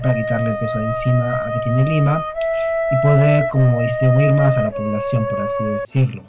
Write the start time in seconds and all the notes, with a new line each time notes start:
0.00 D#5
2.34 E5
3.52 D#5
4.70 C#5